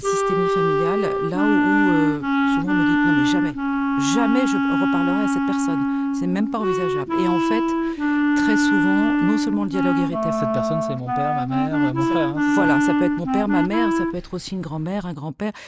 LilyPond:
\new Staff \with { instrumentName = "clarinet" } { \time 4/4 \tempo 4 = 136 g'2. d'4~ | d'4 cis'4 d'2 | cis'1~ | cis'2. fis'4 |
e'2 d'2~ | d'2 cis'4 a4~ | a4 b4 c'8 d'8 e'4 | d'2 c'8 d'8 e'4 | }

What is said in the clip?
systémie familiale, là où, où euh, souvent on me dit non mais jamais, jamais je reparlerai à cette personne. C'est même pas envisageable. Et en fait, très souvent, non seulement le dialogue est rétabli. Cette personne, c'est mon père, ma mère, euh, mon frère. Hein, voilà, ça. peut être mon père, ma mère, ça peut être aussi une grand-mère, un grand-père,